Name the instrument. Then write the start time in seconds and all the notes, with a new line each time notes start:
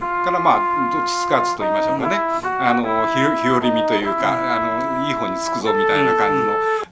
trombone
0.00 F4
1.59 D#4
2.03 E4
2.43 F#4
2.84 E4
3.62 D#4
4.03 E4
5.66 A4